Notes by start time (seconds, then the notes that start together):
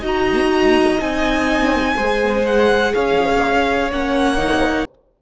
0.00 D#4 F#4 D#5
0.06 A#5
0.98 C4 D#4 G#5
1.96 G#3 G#4 C5
2.46 F#5
2.94 C#4 C#5 F5
3.91 A#3 C#4 F#5
4.37 D#4